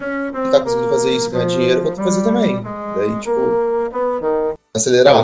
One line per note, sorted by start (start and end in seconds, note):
0.00 0.33 C#4
0.33 0.64 C4
0.64 1.30 A#3
1.32 1.96 F3
1.96 2.61 G3
2.63 3.25 G#3
3.25 3.90 A#3
3.91 4.20 B3
4.20 4.53 D#3